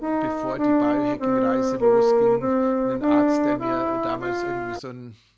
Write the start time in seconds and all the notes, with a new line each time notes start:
0.00 D#4
0.57 D4
1.19 C4
1.79 A#3
2.39 C4
3.00 D4
3.59 E4
4.20 F4